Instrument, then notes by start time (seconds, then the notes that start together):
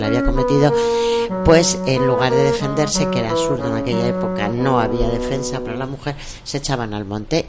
bassoon
0.00 C#4
0.34 B3
0.67 A#3
1.28 F#3
1.94 B3
2.28 A#3
2.58 G#3
2.93 F#3
3.26 E3
3.57 C#3
3.90 F#3
4.56 B2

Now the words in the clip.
la había cometido pues en lugar de defenderse, que era absurdo en aquella época, no había defensa para la mujer, se echaban al monte.